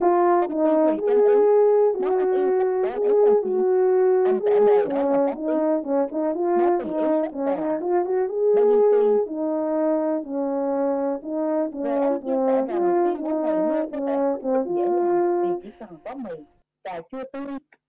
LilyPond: \new Staff \with { instrumentName = "horn" } { \time 4/4 \tempo 4 = 123 f'4 dis'4 gis'2 | fis'2 gis'4 fis'4~ | fis'4 gis'4 cis'4 dis'4 | cis'8 dis'8 f'4 dis'4 cis'8 dis'8 |
f'8 fis'8 gis'2 dis'4~ | dis'4 cis'2 dis'4 | cis'4 c'4 f'4 dis'4~ | dis'8 cis'4 c'8 f'2 | }